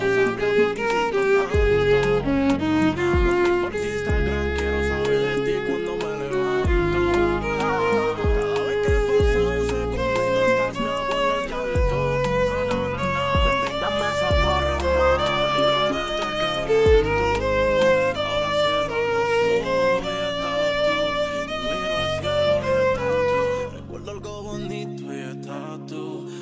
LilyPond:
\new Staff \with { instrumentName = "violin" } { \time 4/4 \tempo 4 = 81 g'8 gis'8 ais'8 g'8 gis'4 cis'8 dis'8 | f'4 gis'2.~ | gis'8 fis'8 f'4 ais'4 gis'4~ | gis'4. c''4 cis''4 b'8~ |
b'4. cis''4 d''4. | c''8 d''4 dis''4 a'8 ais'8 c''8~ | c''8 d''4 ais'4 c''8 d''4~ | d''4 dis''4 d''8 c''8 b'4 | }